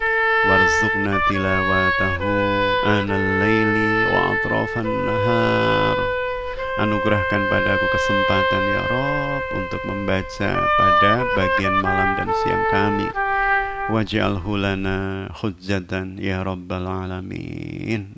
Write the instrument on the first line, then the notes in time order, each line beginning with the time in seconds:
oboe
0.00 A4
1.11 D5
1.33 C#5
2.19 B4
3.07 A4
4.84 B4
6.57 C5
10.52 D5
11.17 B4
11.39 C5
11.62 D5
11.83 G4
12.26 A4
13.14 G4